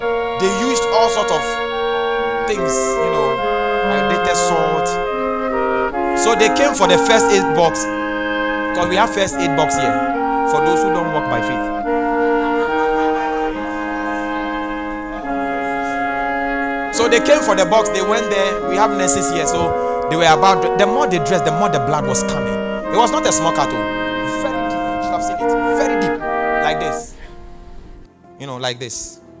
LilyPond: <<
  \new Staff \with { instrumentName = "flute" } { \time 4/4 \tempo 4 = 71 f''2 g''4 e''4 | f''2 dis''4 f''4 | g''4 gis''2 f''4 | g''4 f''2 g''4 |
gis''2 f''2 | dis''2 f''2 | fis''4 f''4 dis''2~ | dis''4 f''2 dis''4 | }
  \new Staff \with { instrumentName = "oboe" } { \time 4/4 cis''2. c''4~ | c''2~ c''8 ais'8 gis'4 | ais'4 c''2 gis'4 | ais'4 c''4 ais'2 |
c''2 gis'2~ | gis'4 c''4 cis''2~ | cis''2. c''4~ | c''2 ais'8 gis'8 g'4 | }
  \new Staff \with { instrumentName = "clarinet" } { \time 4/4 ais'2. g'4 | gis'2~ gis'8 g'8 f'8 dis'8 | cis'4 dis'2 cis'4~ | cis'8 dis'4. d'4 dis'4~ |
dis'2 cis'2 | dis'4 gis'2. | fis'4 gis'4 ais'4 dis'4~ | dis'2 d'4 ais4 | }
  \new Staff \with { instrumentName = "bassoon" } { \time 4/4 ais2. c'8 ais8 | gis8 g8 f4 c'4 cis'8 c'8 | ais4 gis2 cis'8 c'8 | ais4 gis4 ais4 dis4 |
gis2 cis4 cis'4 | c'4 gis4 cis'4 b4 | ais4 gis4 g4 gis4~ | gis2 ais4 dis4 | }
>>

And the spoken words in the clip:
They used all sort of things, you know, iodinated salt. So they came for the first aid box. Because we have first aid box here. For those who don't walk by faith. So they came for the box. They went there. We have nurses here. So they were about. The more they dressed, the more the blood was coming. It was not a small cattle. Oh. Very deep. You should have seen it. Very deep. Like this. You know, like this.